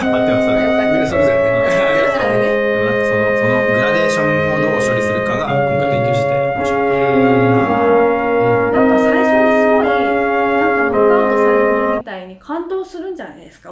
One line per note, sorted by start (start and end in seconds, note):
0.00 1.09 C4
0.00 6.55 G#4
0.00 1.11 D#5
0.00 1.11 F#5
1.11 2.21 C#4
1.11 2.18 C#5
1.11 2.17 E5
2.17 5.48 G#3
2.17 5.45 C5
2.17 5.45 D#5
5.47 6.57 C#3
5.47 6.56 C#5
5.47 8.73 F5
6.55 8.73 C#4
6.55 7.12 C#4
6.55 7.65 G#4
7.12 7.64 C4
7.64 8.73 A#3
7.64 9.29 A#4
8.73 9.83 C4
8.73 9.82 D#4
8.73 9.82 D#5
9.32 12.01 G#4
9.83 10.92 C#4
9.83 10.91 C#4
9.83 10.92 F5
10.91 12.01 G#3
10.91 12.00 C4
10.91 12.01 D#5